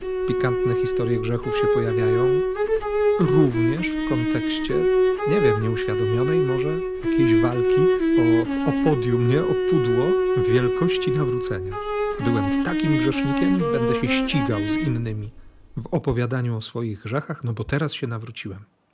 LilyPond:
\new Staff \with { instrumentName = "viola" } { \time 4/4 \tempo 4 = 128 fis'2. gis'4 | fis'4. gis'16 a'16 gis'4 fis'8 e'8 | dis'2 fis'4 gis'4 | fis'2. e'4 |
fis'4 e'4 cis'4 fis'4~ | fis'1~ | fis'4 gis'4 cis'4 dis'4 | cis'4 ais4 c'8 cis'8 dis'4 | }